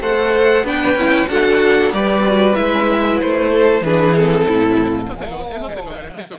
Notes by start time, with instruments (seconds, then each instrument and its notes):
0.00 cello A3, viola A4, violin C5 F#5
0.64 cello B3, viola D4, violin B4 G5
0.95 cello C#4, viola E4
1.27 cello D4, viola F#4, violin A4 F#5
1.93 cello G3, viola G4, violin B4 D5
2.26 viola F#4
2.54 cello G#3, viola E4, violin E5
3.21 cello A3, violin C5
3.50 violin A4
3.81 cello E3, viola D4, violin G#4 B4
4.15 viola C4, violin A4
4.47 cello A2, violin E4